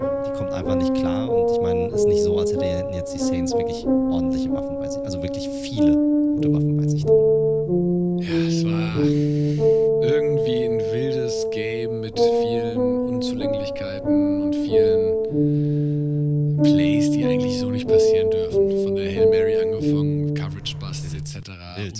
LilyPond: \new Staff \with { instrumentName = "tuba" } { \time 4/4 \tempo 4 = 94 cis'4 c'4 ais4 gis4 | cis'4 c'8 ais8 c'4 cis'4~ | cis'4 d'4 d4 a4 | f4 e4 d4 a4~ |
a2. ais4 | b4 cis'4 d'4 a4 | d2 d'4 b4 | a4 g4 a4 d4 | }